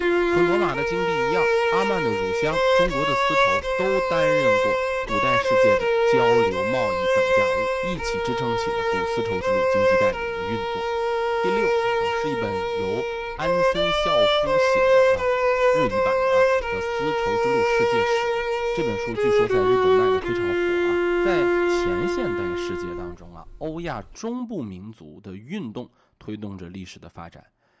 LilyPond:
\new Staff \with { instrumentName = "violin" } { \time 4/4 \tempo 4 = 83 f'4 ais'2~ ais'8 c''8 | cis''4 c''2 cis''8 c''8 | ais'4 c''2 ais'4~ | ais'4 c''4 ais'2~ |
ais'2~ ais'8 c''8 d''4 | c''4 b'4 c''4 ais'4~ | ais'2~ ais'8 gis'8 fis'4 | f'1 | }